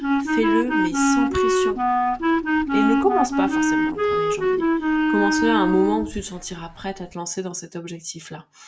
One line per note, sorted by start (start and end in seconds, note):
0.00 0.22 C#4
0.24 0.41 D#4
0.41 0.63 E4
0.67 0.89 D#4
0.90 1.30 C#4
1.30 1.74 F#4
1.74 2.17 B3
2.19 2.41 E4
2.42 2.64 D#4
2.65 3.05 C#4
3.05 3.27 B3
3.28 3.48 C#4
3.48 3.91 D#4
3.94 4.37 G#4
4.37 4.58 F#4
4.58 4.79 E4
4.79 6.09 D#4